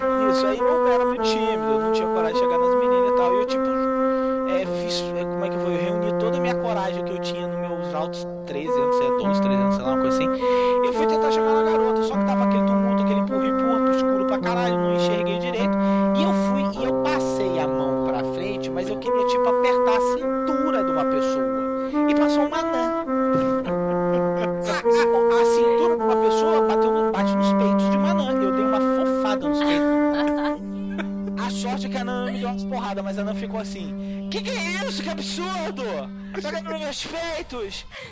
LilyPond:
\new Staff \with { instrumentName = "bassoon" } { \time 4/4 \tempo 4 = 52 c'8 b8 a4 b4 c'4 | f2.~ f8 b8 | g8 c'8 b8 a4 g4 c'8~ | c'8 f4 g4 c4.~ |
c8 b4 c'4. d'8 e'8 | c'8 f4 ais4 a4 g8~ | g8 c'4 d'4 g4.~ | g1 | }